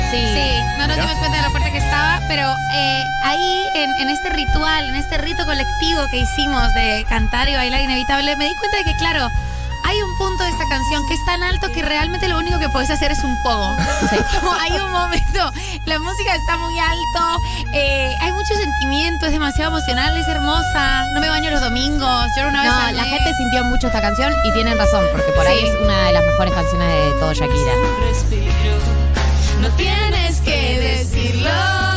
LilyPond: \new Staff \with { instrumentName = "violin" } { \time 4/4 \tempo 4 = 68 gis''4 ais''4 gis''8 g''4.~ | g''2 gis''4 g''4 | gis''2. ais''4~ | ais''4 gis''2.~ |
gis''2 ais''2 | gis''2 fis''2~ | fis''4 gis''4 fis''4 e''4 | d''8 cis''8 d''4 cis''4 b'4 | }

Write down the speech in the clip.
Sí. Sí, no nos ¿Ya? dimos cuenta de lo fuerte que estaba, pero eh, ahí en, en este ritual, en este rito colectivo que hicimos de cantar y bailar inevitable, me di cuenta de que, claro, hay un punto de esta canción que es tan alto que realmente lo único que puedes hacer es un pogo. Como hay un momento, la música está muy alto, eh, hay mucho sentimiento, es demasiado emocional, es hermosa. No me baño los domingos, lloro una vez No, al la mes. gente sintió mucho esta canción y tienen razón, porque por ahí Sí. es una de las mejores canciones de todo Shakira. Respiro. No tienes que decirlo,